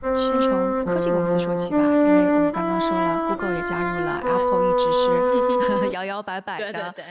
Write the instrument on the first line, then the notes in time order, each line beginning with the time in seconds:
bassoon
0.02 C4
0.85 F3
1.69 D4
2.53 E4
3.38 F4
4.21 B3